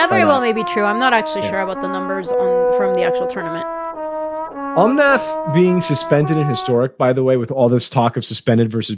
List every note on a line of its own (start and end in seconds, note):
0.00 0.56 F#4
0.56 1.12 F4
1.13 1.70 D#4
1.71 2.23 C#4
2.23 3.37 B3
3.39 3.94 E4
3.94 4.51 D#4
4.51 5.08 C#4
5.09 5.63 D#4
5.63 6.20 E4
6.22 6.75 F#4